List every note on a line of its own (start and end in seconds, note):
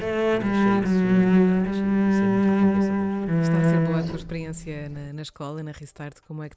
0.00 0.41 A3
0.42 0.83 G3
0.84 1.65 F#3
1.66 3.27 G3
3.27 4.08 E3